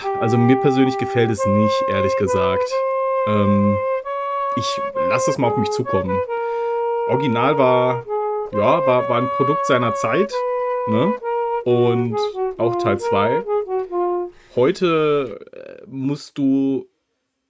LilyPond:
\new Staff \with { instrumentName = "saxophone" } { \time 4/4 \tempo 4 = 134 g'2. c''4~ | c''4 b'4 c''2~ | c''4 cis''2 c''4 | gis'4 cis''8 b'8 ais'2~ |
ais'2 gis'4 c''4 | cis''2. b'4~ | b'4 ais'4 fis'4 gis'8 fis'8 | f'4 ais'4 gis'8 fis'8 f'4 | }